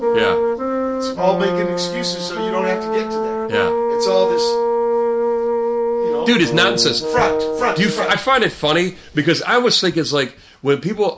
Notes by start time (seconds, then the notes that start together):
0.00 A#3
0.57 C4
1.16 F3
2.34 A3
3.50 A#3
6.41 A#2
6.99 D#3